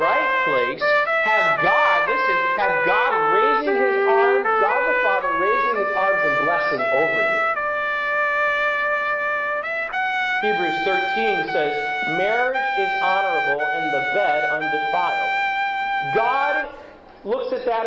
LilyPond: \new Staff \with { instrumentName = "trumpet" } { \time 4/4 \tempo 4 = 115 c''4. d''8 e''4 d''4 | c''4 b'4 a'4 g'4~ | g'8 a'8 b'4 cis''4 d''4~ | d''4 e''4. d''4.~ |
d''2~ d''8 e''8 fis''4 | g''2 fis''2 | g''2 fis''2 | g''1 | }